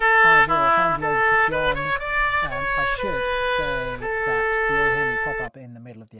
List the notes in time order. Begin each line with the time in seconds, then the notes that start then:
0.00 A4
0.47 E4
1.01 A4
1.51 B4
1.75 C#5
1.99 D5
2.50 C#5
2.97 B4
4.00 A4